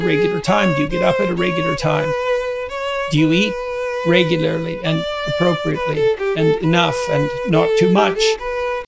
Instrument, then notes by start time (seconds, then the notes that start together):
violin
0.00 G#4
0.44 C#5
0.90 C5
1.37 C#5
1.79 B4
2.68 C#5
3.16 B4
4.83 D5
5.73 B4
5.94 A4
6.18 G4
6.37 A4
6.62 B4
7.51 A4
7.95 G4
8.15 A4
8.39 B4